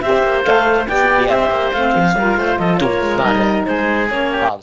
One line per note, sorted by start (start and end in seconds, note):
0.00 0.23 C4
0.00 0.44 G4
0.00 0.88 C5
0.00 0.43 E5
0.23 0.44 A#3
0.44 0.87 A3
0.44 0.87 A4
0.44 0.86 F5
0.87 1.29 B3
0.87 1.74 G4
0.87 1.28 D5
0.87 1.28 G5
1.28 1.50 C4
1.28 2.13 C5
1.28 1.71 E5
1.50 1.71 A#3
1.72 1.94 A3
1.72 2.18 C4
1.72 2.57 F5
1.95 2.15 F3
2.15 2.37 G3
2.15 3.22 F4
2.15 2.38 A#4
2.37 2.58 A3
2.37 2.59 C5
2.57 2.80 F3
2.57 2.80 A4
2.57 2.77 D#5
2.77 3.01 A#3
2.77 3.66 A#4
2.77 3.20 C#5
3.01 3.22 G#3
3.21 3.66 G3
3.21 4.08 D#4
3.21 3.64 D#5
3.65 4.10 G#3
3.65 4.31 G#4
3.65 4.08 C5
4.08 4.49 A#3
4.08 4.49 C#4
4.08 4.49 C#5
4.31 4.49 G4